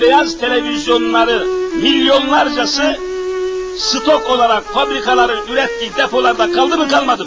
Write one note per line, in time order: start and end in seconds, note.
0.00 0.40 E4
0.45 0.85 D4
0.85 1.28 E4
1.28 1.70 F#4
1.70 2.12 E4
2.12 2.72 D4
2.72 2.93 C#4
2.94 3.79 F#4
3.79 4.64 A4
4.64 5.06 G#4
5.06 5.28 F#4
5.29 5.47 G#4
5.47 5.89 A#4
5.91 6.12 G#4
6.12 6.33 F#4
6.37 6.77 F4
6.77 6.98 C#4
6.99 7.16 D#4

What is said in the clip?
beyaz televizyonları milyonlarcası stok olarak fabrikaların ürettiği depolarda kaldı mı kalmadı